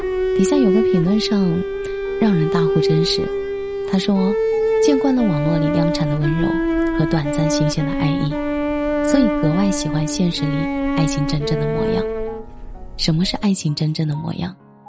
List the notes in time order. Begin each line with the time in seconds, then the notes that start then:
0.00 F#4
1.04 G4
4.15 A4
5.16 D4
6.21 E4
7.23 D4
7.77 C#4
8.29 D4
10.35 C#4
11.38 A3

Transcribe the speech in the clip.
底下有个评论上。让人大呼真实，他说：“见惯了网络里量产的温柔和短暂新鲜的爱意，所以格外喜欢现实里爱情真正的模样。什么是爱情真正的模样？